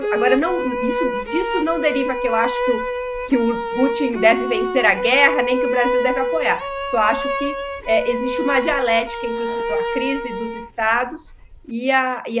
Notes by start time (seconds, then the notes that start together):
0.00 G#4
0.43 B4
1.26 A#4
1.65 B4
3.31 A#4
4.14 F#4
4.94 B4
6.58 C#5
7.84 B4
9.05 A#4